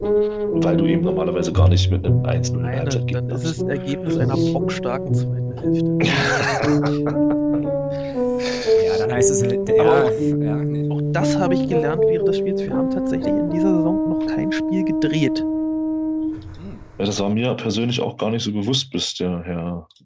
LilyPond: \new Staff \with { instrumentName = "tuba" } { \time 4/4 \tempo 4 = 118 gis4 e4 fis4 fis,4 | b,2. fis4 | e16 b,16 e8 fis4 b,4 e4 | cis4 d4 d'4 cis'4 |
b4 a4 g4 a4 | d2 d'8 c'8 ais8 a8 | g4 c'4 d'8 dis'4.~ | dis'1 | }